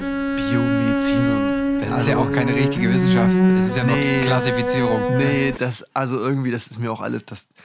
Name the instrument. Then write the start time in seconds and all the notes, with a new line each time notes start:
cello
0.00 C#4
1.83 C#3
2.77 F#3
3.68 B3